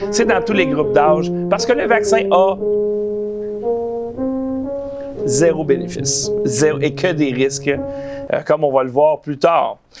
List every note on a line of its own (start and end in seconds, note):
0.00 0.24 G#3
0.26 0.52 A#3
0.53 0.79 C4
0.81 1.05 G#3
1.05 1.56 F3
1.58 1.81 A#3
1.81 2.04 G#3
2.04 2.56 G3
2.58 3.62 G#3
3.62 4.14 A#3
4.16 4.63 C4
4.63 5.15 C#4
5.17 5.43 G#3
5.43 5.67 F#3
5.67 5.93 F3
5.98 6.22 C#3
6.22 6.71 G#3
6.71 7.74 C#3
7.75 8.27 C#4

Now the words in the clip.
C'est dans tous les groupes d'âge. Parce que le vaccin a zéro bénéfice. Et que des risques, euh, comme on va le voir plus tard.